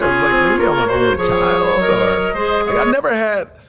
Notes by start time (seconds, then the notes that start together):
0.00 C#4 F4 G#4 C#5
0.29 C4
0.57 A#3 A#4
0.87 F#4 C5
1.16 F3 G#4 C#5
1.75 F#3 A#4 D#5
2.33 G#3 G#4 C5
2.66 C#5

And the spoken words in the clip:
I was like, maybe I'm an only child or like I never had